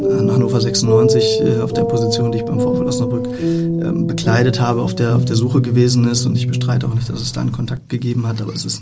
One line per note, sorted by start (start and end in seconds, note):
0.00 0.85 G3
0.85 1.69 A3
1.72 2.55 A#3
2.55 3.38 B3
3.38 4.23 E3
4.24 5.08 F#3
5.08 6.77 B2